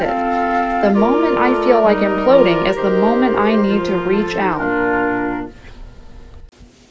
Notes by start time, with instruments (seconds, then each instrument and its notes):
0.00 clarinet C4, bassoon F4, oboe A4, flute F5
0.93 bassoon A#3, clarinet F4, oboe A#4, flute D5
1.37 bassoon A3
1.82 bassoon G3, clarinet D#4, flute D#5
2.27 bassoon F3, clarinet F4, flute D5
2.75 bassoon D#3, clarinet G4, flute C5
3.67 bassoon F3, clarinet F4
4.11 oboe A4
4.36 clarinet D#4
4.54 bassoon A#2, clarinet D4, oboe F4, flute A#4